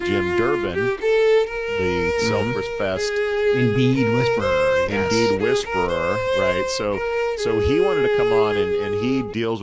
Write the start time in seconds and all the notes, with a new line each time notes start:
0.00 F4
0.73 G4
1.01 A4
1.46 A#4
2.95 G#4
3.95 A#4
4.39 C5
4.90 A#4
5.39 G#4
5.65 A#4
5.88 C5
6.92 A#4
7.37 G#4